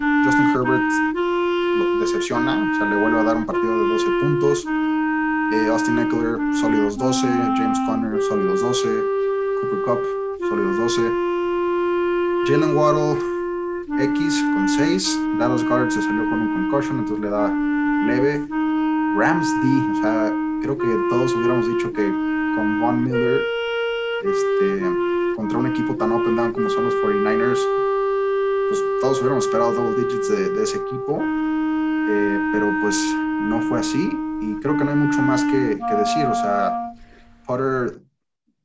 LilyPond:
\new Staff \with { instrumentName = "clarinet" } { \time 4/4 \tempo 4 = 52 d'8 dis'8 f'4 dis'4 f'4 | dis'4. d'8 c'4 g'4~ | g'4 f'2. | d'4 dis'2 d'4 |
dis'2 f'4 dis'4 | ais'4 g'8 f'8 dis'8 f'8 g'4~ | g'2. dis'4~ | dis'2 d'4 ais4 | }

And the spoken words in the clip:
Justin Herbert lo decepciona, o sea, le vuelve a dar un partido de 12 puntos. Eh, Austin Eckler, sólidos 12. James Conner, sólidos 12. Cooper Cup, sólidos 12. Jalen Waddle, X con 6. Dallas Guard se salió con un concussion, entonces le da leve. Rams D, o sea, creo que todos hubiéramos dicho que con Von Miller, este, contra un equipo tan open down como son los 49ers, pues todos hubiéramos esperado double digits de, ese equipo, eh, pero pues no fue así y creo que no hay mucho más que, decir. O sea, Potter